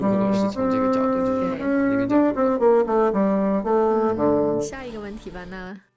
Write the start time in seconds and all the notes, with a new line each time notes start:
0.00 G3
0.54 C4
1.58 C#4
2.08 D4
2.35 C4
2.59 A#3
2.86 A3
3.12 G3
3.63 A3
4.15 D3